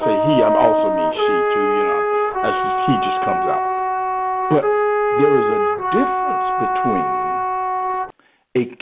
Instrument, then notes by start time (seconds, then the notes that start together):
trombone
0.00 D#4
1.16 G#4
2.34 F#4
4.62 G#4
5.77 F#4